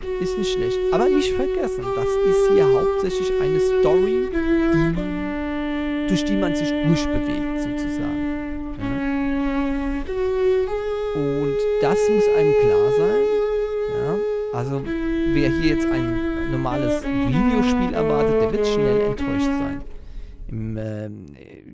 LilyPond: \new Staff \with { instrumentName = "viola" } { \time 4/4 \tempo 4 = 97 fis'2. g'4~ | g'4 fis'2 e'4 | d'1~ | d'2~ d'16 cis'4.~ cis'16~ |
cis'16 fis'4 gis'2~ gis'8.~ | gis'1 | e'2. d'8 cis'8 | b4 a4 gis4 cis'4 | }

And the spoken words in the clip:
ist nicht schlecht. Aber nicht vergessen, das ist hier hauptsächlich eine Story, die man, durch die man sich durchbewegt, sozusagen. Ja. Und das muss einem klar sein. Ja. Also, wer hier jetzt ein normales Videospiel erwartet, der wird schnell enttäuscht sein. Im, äh,